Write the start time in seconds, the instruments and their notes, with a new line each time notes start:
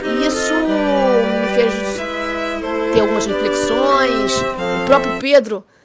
0.00 bassoon C4, cello D#4, clarinet G4, violin D#5
0.30 cello F4, clarinet A4
0.63 bassoon G3, cello G4, clarinet B4, violin D5
1.97 bassoon G#3, cello E4, violin E5
2.59 bassoon A3, clarinet A4, violin C5
3.24 bassoon B3, cello D4, clarinet G4, violin D5
3.90 bassoon C4, cello C4, violin E5
4.56 bassoon F3, clarinet A4, violin F5
4.89 violin E5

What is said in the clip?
Isso me fez ter algumas reflexões. O próprio Pedro